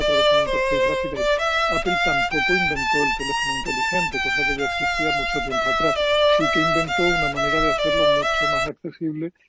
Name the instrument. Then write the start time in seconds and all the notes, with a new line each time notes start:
violin
0.00 D5
0.45 C5
1.16 D5
1.39 E5
1.85 F5
2.30 G5
2.75 A5
3.19 A#5
3.65 A5
4.12 G5
4.58 F5
5.50 E5
5.95 D5
6.40 E5
6.87 F5
7.36 E5
7.78 D5
8.22 E5